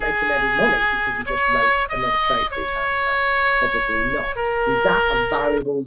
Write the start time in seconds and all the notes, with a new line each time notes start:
0.00 G#4
1.26 C#5
1.89 D#5
2.50 C#5
4.35 A#4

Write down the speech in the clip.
making any money because you just wrote another trade feed handler? Probably not. Is that a valuable